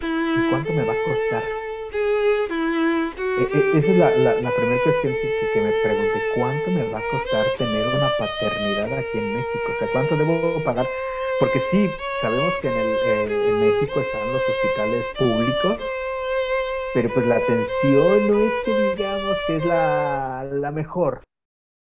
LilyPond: \new Staff \with { instrumentName = "violin" } { \time 4/4 \tempo 4 = 95 e'4 a'2 gis'4 | e'4 fis'8 g'8 a'4 b'4 | a'2. ais'8 c''8 | d''4 dis''4 ais'2~ |
ais'4 c''2 cis''4 | c''4 gis'4 c''2 | d''4 c''2 b'4 | c''4 b'8 c''8 d''4 c''4 | }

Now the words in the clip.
¿y cuánto me va a costar? E, e, esa es la, la, primera cuestión que, que, me pregunté, ¿cuánto me va a costar tener una paternidad aquí en México? O sea, ¿cuánto debo pagar? Porque sí, sabemos que en, el, eh, en México están los hospitales públicos, pero pues la atención no es que digamos que es la, la mejor.